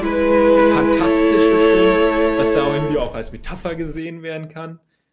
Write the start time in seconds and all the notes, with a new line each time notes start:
0.00 G#3 E4 B4
0.99 A3 A4 C#5